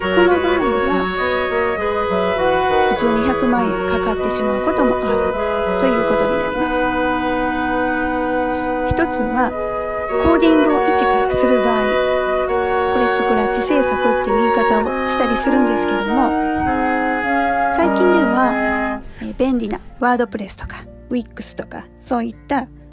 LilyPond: <<
  \new Staff \with { instrumentName = "flute" } { \time 4/4 \tempo 4 = 101 cis''2 dis''4. e''8 | fis''4 cis''2 dis''4~ | dis''4 e''2 fis''4~ | fis''1 |
dis''4. e''8 fis''4 dis''4~ | dis''4 fis''2 gis''4 | ais''4 gis''2 fis''4~ | fis''4 f''4 dis''2 | }
  \new Staff \with { instrumentName = "oboe" } { \time 4/4 ais'8 b'8 cis''2 b'4~ | b'2 ais'4 b'4~ | b'1~ | b'1~ |
b'4 cis''8 b'8 cis''4 b'4~ | b'4 cis''2 b'4 | cis''4 dis''4 ais'2 | gis'2 ais'4 gis'4 | }
  \new Staff \with { instrumentName = "clarinet" } { \time 4/4 fis'2. gis'4 | fis'4 gis'4 fis'2~ | fis'4 gis'2 dis'4~ | dis'1 |
gis'4 fis'2.~ | fis'1~ | fis'2 f'4 dis'4~ | dis'4 cis'2 c'4 | }
  \new Staff \with { instrumentName = "bassoon" } { \time 4/4 fis8 gis8 ais8 fis8 b8 ais8 gis8 fis8 | e8 dis8 e4 fis4 b,4 | b8 ais8 gis8 fis8 e4 b4~ | b1~ |
b4 ais2 b4~ | b4 ais2 b4 | ais4 c'4 d'4 dis'4 | c'4 cis'4 g4 gis4 | }
>>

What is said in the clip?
この場合は、普通に100万円かかってしまうこともある ということになります。一つは、コーディングを一からする場合、これスクラッチ制作っていう言い方をしたりするんですけども、最近では、え、便利なワードプレスとか Wix とかそういった、